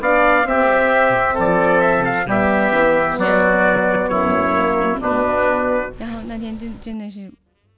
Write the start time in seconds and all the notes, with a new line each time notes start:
0.00 B3 D4 D5 F5
0.44 C4 G4 E5
1.34 F3 A4 D5
1.80 E5
2.05 F5
2.26 G3 B3 G4 E5
2.71 E3
3.17 F#3 F#4 D5
4.08 F#2 E4 C#5
4.53 A#3
5.00 B2 B3 D4 B4